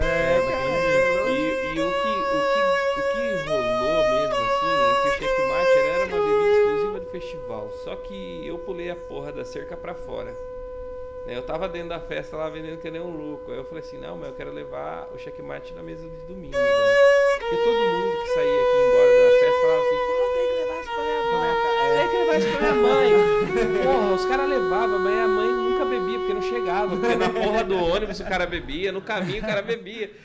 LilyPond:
\new Staff \with { instrumentName = "violin" } { \time 4/4 \tempo 4 = 69 c''2 cis''2 | dis''4 cis''4 c''4 gis'4 | b'1~ | b'1~ |
b'2. cis''4 | ais'4 b'2. | ais'2 gis'4 fis'4~ | fis'1 | }